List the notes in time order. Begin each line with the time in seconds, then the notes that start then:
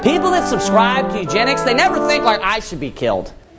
0.00 G2 B3 D4 G4
0.63 G3
0.91 F3
1.23 C#3 E3 E4 A4
1.66 G4
1.80 D3 A3 D4 F4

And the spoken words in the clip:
People that subscribe to eugenics, they never think like I should be killed.